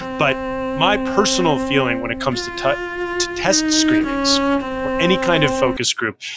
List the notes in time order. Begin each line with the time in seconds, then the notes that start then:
0.00 C4
2.32 F4
3.45 D#4
4.03 C#4
4.60 C4